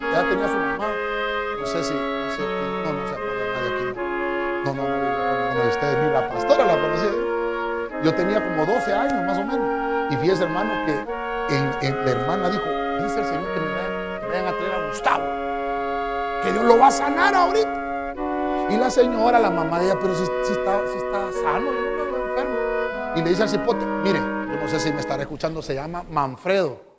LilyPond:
<<
  \new Staff \with { instrumentName = "flute" } { \time 4/4 \tempo 4 = 76 cis''4 dis''4 e''4 dis''4~ | dis''4 cis''4 f''4 fis''4 | f''8 dis''8 cis''4 dis''4 f''4 | g''4 gis''4 fis''2 |
f''4 dis''2 f''4~ | f''2. fis''4 | e''4 dis''2 cis''4 | dis''4 e''8 dis''8 cis''4 b'4 | }
  \new Staff \with { instrumentName = "oboe" } { \time 4/4 gis'8 g'8 c''4 cis''2 | c''4 gis'4 cis''2 | c''4 ais'4 gis'2 | ais'4 c''4 cis''4 dis''4~ |
dis''8 cis''4. c''4 cis''4~ | cis''2. b'4~ | b'8 ais'8 b'2 cis''4 | b'2 ais'4 gis'4 | }
  \new Staff \with { instrumentName = "clarinet" } { \time 4/4 cis'4 gis'2 a'4 | gis'8 fis'8 f'4 gis'4 ais'4 | f'2 dis'4 cis'4~ | cis'4 dis'4 ais'4 gis'4~ |
gis'4 ais'4 gis'2~ | gis'2. fis'4 | e'4 fis'2.~ | fis'4 b8 cis'8 dis'2 | }
  \new Staff \with { instrumentName = "bassoon" } { \time 4/4 ais4 gis4 cis'4 fis4 | gis4 cis4 cis'8 c'8 ais4 | a4 ais4 c'4 cis'4 | ais4 gis4 ais4 c'4 |
cis'4 fis4 gis4 cis4~ | cis4 cis'2 d'4 | cis'4 b2 ais4 | b8 ais8 gis4 g4 gis4 | }
>>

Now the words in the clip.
ella tenía a su mamá, no sé si, no sé quién, no, no se acuerda nadie aquí, no. No, no, no vivía con ninguno de ustedes, ni la pastora la conocía yo. Yo tenía como 12 años más o menos. Y fíjese, hermano, que en, la hermana dijo, dice el Señor que me vayan, que vayan a traer a Gustavo, que Dios lo va a sanar ahorita. Y la señora, la mamá de ella, pero si, si, está, si está sano, yo no lo veo enfermo. Y le dice al cipote, mire, yo no sé si me estará escuchando, se llama Manfredo,